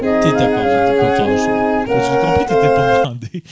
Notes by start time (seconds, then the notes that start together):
0.00 C4 D#4 G#4 D#5
0.34 F5
0.50 F#5
0.62 C#4 F5
0.96 F#5
1.24 C4 D#4 G#5
1.85 A#3 C#4 A#4 F#5
2.48 A3 C4 C5 F5